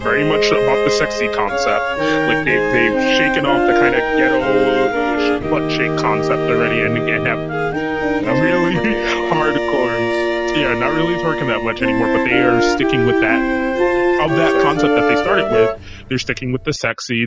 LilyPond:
<<
  \new Staff \with { instrumentName = "clarinet" } { \time 4/4 \tempo 4 = 122 dis''2. f''4 | g''4 gis''4 g''4 f''4 | g''4 f''2 dis''4~ | dis''2.~ dis''16 f''8 g''16~ |
g''8. a''4 ais''2~ ais''16~ | ais''1 | a''4 f''4 g''2 | a''4 g''4 f''4 e''4 | }
  \new Staff \with { instrumentName = "violin" } { \time 4/4 c''2. cis''4~ | cis''4 c''2~ c''8 ais'8~ | ais'4 c''4 ais'8 gis'8 g'4~ | g'2.~ g'16 gis'8 ais'16~ |
ais'8. c''4 d''2~ d''16~ | d''1 | c''4 ais'4 g'4 c''4~ | c''4 cis''4 d''4. cis''8 | }
  \new Staff \with { instrumentName = "viola" } { \time 4/4 gis'1 | ais'4 dis'2 f'4 | dis'2 d'4 ais4~ | ais2.~ ais8. dis'16~ |
dis'4.~ dis'16 f'2~ f'16~ | f'1 | e'4 f'4 e'2 | f'4 g'4 a'4 ais'8 a'8 | }
  \new Staff \with { instrumentName = "tuba" } { \time 4/4 gis2. cis'4 | dis4 gis4 c'4 d'4 | dis'4 gis4 ais4 dis4~ | dis2.~ dis8. dis'16~ |
dis'16 d'8 c'4 ais2~ ais16~ | ais1 | c'4 d'4 e'4 c'4 | f'4 e'4 d'4 g8 a8 | }
>>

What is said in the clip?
very much about the sexy concept. yeah. Like they've they've shaken off the kind of ghetto uh, butt shake concept already and and have Not really much. hardcore. Yeah, not really twerking that much anymore, but they are sticking with that of that Sexy. concept that they started with. They're sticking with the sexy,